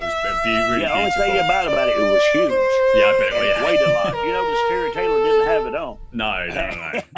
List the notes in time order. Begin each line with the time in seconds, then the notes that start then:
0.00 E5
0.87 F5
1.67 D5
2.49 C5
3.30 D5
4.12 A#4
4.94 A4